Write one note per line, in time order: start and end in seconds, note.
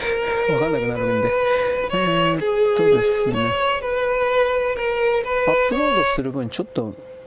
0.00 0.94 A#4
0.94 1.89 B4
1.89 2.37 C#5
2.40 3.33 G#4
3.33 3.81 C#5
3.81 4.75 B4
4.75 5.23 A#4
5.24 5.71 B4
5.71 6.18 C#5